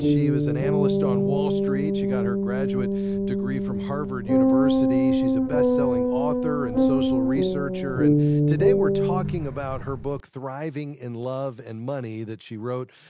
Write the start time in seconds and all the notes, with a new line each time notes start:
0.00 D3
0.60 G3
4.27 C4
5.50 B3
6.74 C4
7.35 F#3
7.96 D3
8.59 G3